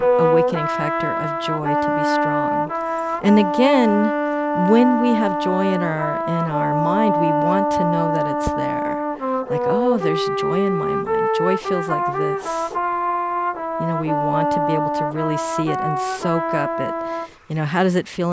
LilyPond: \new Staff \with { instrumentName = "trombone" } { \time 4/4 \tempo 4 = 111 b4 e'2 d'4~ | d'4 e'4 d'2~ | d'2. e'4 | d'1~ |
d'4 c'8 b4 g'4.~ | g'8 a'4 g'8 f'8 g'8 e'8 f'8~ | f'4 e'4 d'2 | e'4 fis'4 e'2 | }